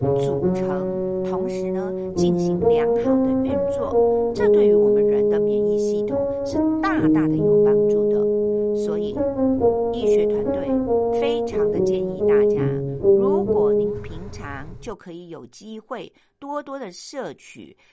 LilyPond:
\new Staff \with { instrumentName = "tuba" } { \time 4/4 \tempo 4 = 138 cis4 fis2.~ | fis4 f4 ais4 c'4 | cis'4 ais4 gis2~ | gis2 cis'4 dis'4 |
dis4 gis2.~ | gis4 cis'8 c'8 ais4 gis4 | cis'8 c'8 ais4. gis8 fis4 | gis4 cis4 g4 gis4 | }